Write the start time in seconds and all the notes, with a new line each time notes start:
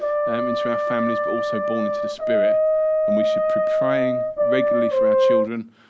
0.00 D5
2.19 D#5
4.37 D5
4.91 C5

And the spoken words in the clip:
um, into our families, but also born into the spirit? And we should be praying regularly for our children,